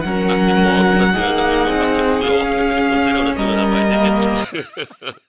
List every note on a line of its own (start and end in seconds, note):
0.00 1.15 F#3
0.00 1.13 C#4
0.00 1.12 A#4
0.00 2.22 F#5
1.12 1.68 A#3
1.12 2.23 D#4
1.12 3.35 G#4
1.68 2.23 C4
2.22 3.90 C#4
2.22 3.33 F5
2.28 3.36 C#4
3.36 4.44 G3
3.36 4.44 A#4
3.36 4.44 D#5
3.90 4.44 A#3